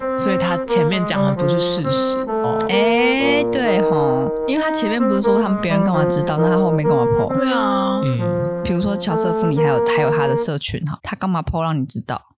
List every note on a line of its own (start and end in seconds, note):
0.00 0.67 C4
0.68 0.90 A#3
0.90 1.13 G#3
1.13 1.35 G3
1.35 1.81 F3
1.83 2.26 C4
2.26 2.69 A3
2.69 3.15 A#3
3.18 3.63 A#2
3.63 4.54 D#3
4.54 4.98 D#4
4.98 5.21 C4
5.23 5.44 A#3
5.44 5.67 G#3
5.68 5.90 G3
5.90 6.34 F3
6.34 6.80 D#3
6.82 7.27 A#3
7.27 8.17 C4
8.17 9.07 F3
9.07 9.53 A3
9.55 10.46 A#3